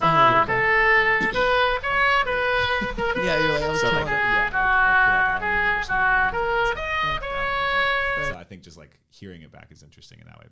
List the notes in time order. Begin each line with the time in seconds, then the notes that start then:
0.00 E4
0.47 A4
1.34 B4
1.83 C#5
2.25 B4
2.97 A#4
3.14 B4
3.60 A#4
4.06 G#4
4.52 F#4
5.40 G#4
5.88 F#4
6.32 A#4
6.75 D#5
7.21 C#5